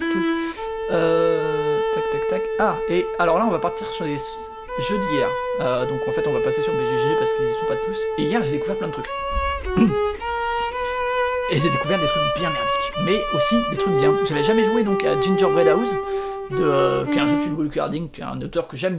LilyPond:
\new Staff \with { instrumentName = "violin" } { \time 4/4 \tempo 4 = 109 e'4 a'2.~ | a'1~ | a'8 b'2 a'4.~ | a'1~ |
a'8 cis''4 fis'8 gis'8 ais'4 b'8~ | b'4 cis''8 d''4 cis''4 d''8~ | d''4 g'4 a'4 g'4~ | g'2 fis'4 d'4 | }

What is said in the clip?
Euh, tac, tac, tac. Ah, et alors là, on va partir sur les jeux d'hier. Euh, donc en fait, on va passer sur BGG parce qu'ils ne sont pas tous. Et hier, j'ai découvert plein de trucs. Et j'ai découvert des trucs bien merdiques, mais aussi des trucs bien. J'avais jamais joué donc à Gingerbread House, de, euh, qui est un jeu de Phil Carding, qui est un auteur que j'aime